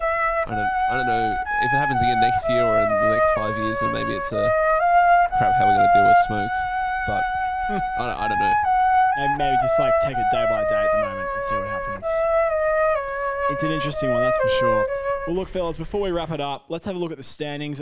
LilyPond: \new Staff \with { instrumentName = "flute" } { \time 4/4 \tempo 4 = 125 e''4 fis''2 gis''4 | fis''4 e''4 dis''4 cis''4~ | cis''4 dis''4 f''4 fis''4 | f''4 fis''2.~ |
fis''4 gis''4 fis''4 gis''8 fis''8 | e''4 fis''8 e''8 dis''4 cis''4~ | cis''4 e''4 dis''4 cis''4~ | cis''4 dis''4 c''4 cis''4 | }